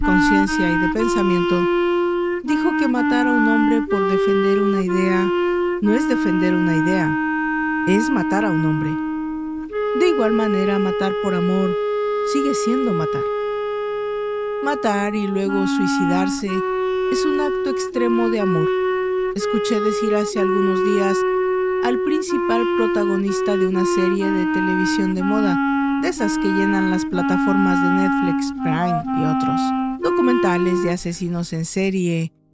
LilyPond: \new Staff \with { instrumentName = "clarinet" } { \time 4/4 \tempo 4 = 62 d'8 dis'8 f'4. dis'8 d'4 | g'4 f'4 dis'2~ | dis'2 gis'2~ | gis'1 |
cis'4 fis'4. f'8 fis'4 | gis'4 fis'2 f'4 | fis'8 f'8 dis'4 cis'4 dis'4 | cis'4. c'16 ais16 c'4 f'4 | }